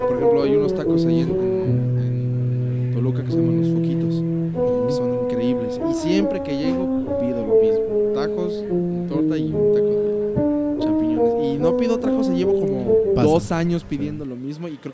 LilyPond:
\new Staff \with { instrumentName = "tuba" } { \time 4/4 \tempo 4 = 145 b8 ais8 gis8 fis8 e4 fis4 | b,1 | e2. b4~ | b2 e'8 dis'8 cis'4 |
c'4 cis'4 a4 gis4~ | gis4 f4 dis4 gis4~ | gis4 d'4 dis'4 ais4 | b4 c'4 g4 a8 g8 | }